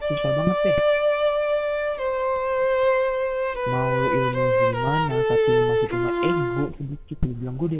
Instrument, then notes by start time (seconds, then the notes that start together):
violin
0.00 D5
1.97 C5
3.55 B4
4.33 C5
4.73 A#4
5.10 A4
5.90 F4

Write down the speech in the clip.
susah banget deh. Mau lu ilmu gimana tapi lu masih punya ego sedikit. Lu bilang gue